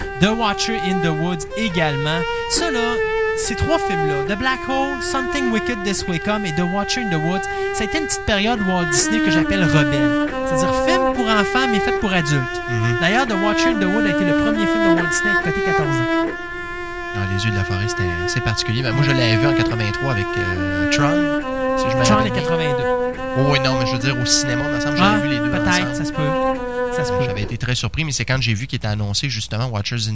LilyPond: \new Staff \with { instrumentName = "cello" } { \time 4/4 \tempo 4 = 70 g'4.~ g'16 c''16 ais'4 a'4 | g'4 f'2 g'4~ | g'2 f'8 dis'8 d'4 | c'4 g'4 f'4. e'8 |
d'4 e'8 f'8 g'8 e'8 f'4~ | f'2 e'4 f'4 | d'4 c'4 b4 c'4 | d'2~ d'8 c'8 b4 | }